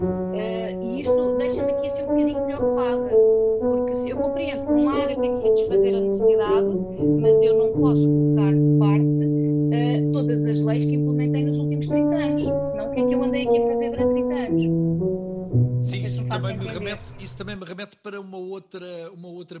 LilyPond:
\new Staff \with { instrumentName = "tuba" } { \time 4/4 \tempo 4 = 116 fis2 b4 cis'4 | d'8 cis'8 b4 a4 b4 | cis'4 d'8 cis'8 b8 a8 g4 | a8 g8 fis8 d8 a4 d4~ |
d1~ | d2. d'4 | cis'4 b4 ais4 b4 | e4 fis4 b,2 | }